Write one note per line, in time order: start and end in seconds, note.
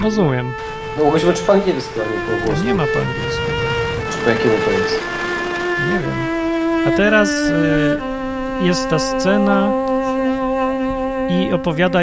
0.00 1.97 A4
1.97 2.47 F4
2.52 2.77 G4
2.77 3.01 A4
3.01 3.98 A#4
3.98 4.98 A4
5.00 6.00 F4
6.00 7.00 E4
7.01 7.99 D4
7.99 11.99 C4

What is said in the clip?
rozumiem. No mogłeś czy po angielsku, a nie po włosku. Nie ma po angielsku. Czy po jakiemu to jest? Nie wiem. A teraz y, jest ta scena i opowiada